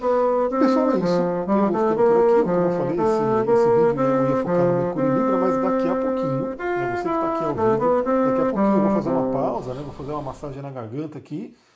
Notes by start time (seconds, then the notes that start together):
0.00 B3
0.49 C4
0.99 F3
1.46 G3
1.72 A3
1.96 A#3
2.44 F3
2.96 A3
3.45 A#3
3.95 C4
4.45 F3
4.95 C4
6.58 F4
7.04 E4
7.56 A3
7.78 B3
8.04 C4
8.54 G3
9.03 C3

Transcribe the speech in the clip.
Pessoal, é isso. Eu vou ficando por aqui. Eu, como eu falei, esse, esse vídeo eu ia focar no Mercúrio em Libra, mas daqui a pouquinho, né, você que está aqui ao vivo, daqui a pouquinho eu vou fazer uma pausa, né, vou fazer uma massagem na garganta aqui,